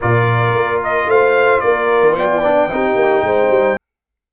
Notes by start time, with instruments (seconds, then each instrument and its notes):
0.00 tuba A#2, trombone F4, horn A#4, trumpet D5
0.54 tuba A#3
0.83 trumpet D#5
1.06 tuba A3, horn C5, trumpet F5
1.60 tuba A#3, horn A#4, trumpet D5
2.17 tuba B3, horn D5, trumpet G5
2.42 trombone D4
2.70 tuba C4, trombone D#4, horn G4
2.95 tuba A#3
3.23 tuba G#3, horn C5
3.49 tuba G3